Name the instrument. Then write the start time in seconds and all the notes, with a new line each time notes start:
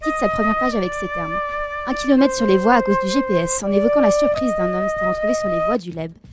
flute
0.01 D#5
0.71 D5
2.16 C5
3.62 D5
4.34 D#5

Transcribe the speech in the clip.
titre sa première page avec ces termes. Un kilomètre sur les voies à cause du GPS, en évoquant la surprise d'un homme s'étant retrouvé sur les voies du Leb,